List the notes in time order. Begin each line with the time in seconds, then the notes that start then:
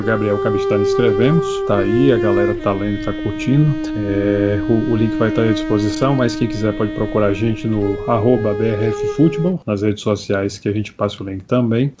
0.00 G4
1.74 F4
2.58 D#4
7.81 G#4